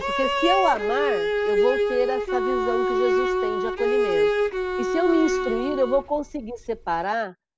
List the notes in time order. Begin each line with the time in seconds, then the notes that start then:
0.00 C#5
0.78 G#4
2.27 F#4
3.76 G#4
4.51 F#4